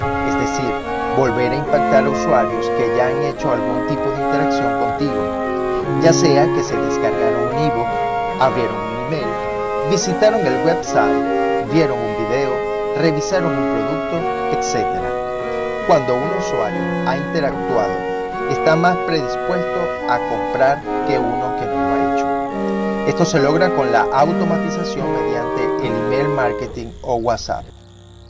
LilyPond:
<<
  \new Staff \with { instrumentName = "flute" } { \time 4/4 \tempo 4 = 72 f''4 fis''4 f''8 dis''8 cis''4 | dis''4 f''4 dis''4 cis''4~ | cis''8 dis''8 f''4 dis''2 | fis''4 f''4 dis''2 |
e''4 fis''4 dis''2 | gis''4 fis''2 dis''4 | gis''4 fis''4 f''4 dis''4~ | dis''2 cis''4 c''4 | }
  \new Staff \with { instrumentName = "viola" } { \time 4/4 cis''2 c''4 ais'4 | gis'2~ gis'8 fis'8 f'4 | gis'4 cis''2 c''4 | ais'4 gis'8 ais'8 c''2 |
cis''2 b'2~ | b'4 ais'4 cis''4 b'4~ | b'4 gis'16 a'16 gis'4. ais'4 | gis'4 ais'4 gis'8 g'8 gis'4 | }
  \new Staff \with { instrumentName = "saxophone" } { \time 4/4 gis'4 cis'8 dis'8 f'2 | dis'4 cis'4 c'4 cis'4 | f'4 ais'2 gis'4 | cis'8 dis'8 f'8 g'8 gis'2~ |
gis'4 fis'2 gis'4 | cis'2 fis'2 | d'4 dis'4 cis'2 | c'4 ais4 dis'2 | }
  \new Staff \with { instrumentName = "double bass" } { \time 4/4 cis'4 ais4 a4 ais4 | c'4 cis'4 gis4 cis4 | cis'8 c'8 ais8 gis8 fis4 gis4 | ais8 c'8 cis'4 gis2 |
cis'4 ais4 b8 ais8 gis8 fis8 | f4 fis4 ais4 b4~ | b4 c'4 cis'4 g4 | gis4 g4 dis4 gis4 | }
>>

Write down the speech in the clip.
es decir, volver a impactar a usuarios que ya han hecho algún tipo de interacción contigo, ya sea que se descargaron un ebook, abrieron un email, visitaron el website, vieron un video, revisaron un producto, etc. Cuando un usuario ha interactuado, está más predispuesto a comprar que uno que no lo ha hecho. Esto se logra con la automatización mediante el email marketing o WhatsApp.